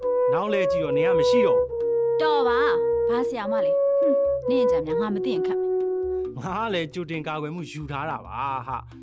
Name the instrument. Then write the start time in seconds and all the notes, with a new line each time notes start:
horn
0.00 B4
0.44 C#5
0.84 B4
1.69 A#4
3.41 C#5
4.42 B4
4.87 A#4
5.09 F#4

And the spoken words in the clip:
နောက်လဲကြည့်တော့နေရမရှိတော့ဘူးတော်ပါဘာဆရာမလဲဟွန်းနင့်ကြံများငါမသိရင်ခတ်မယ်ငါကလည်းကြိုတင်ကာကွယ်မှုယူထားတာပါဟာ